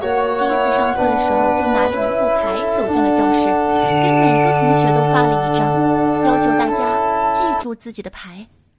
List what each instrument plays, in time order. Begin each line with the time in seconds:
0.00 tuba A#3, trombone F#4, violin C#5, flute F#5
0.49 trombone E4
0.95 tuba B3, trombone D4, violin B4
1.90 tuba C#4, trombone E4, flute E5
2.40 violin A4
2.86 trombone D4, tuba D4, flute F#5
3.83 tuba D3
5.73 tuba D4
6.21 flute G5
6.67 tuba C#4, trombone E4, flute A5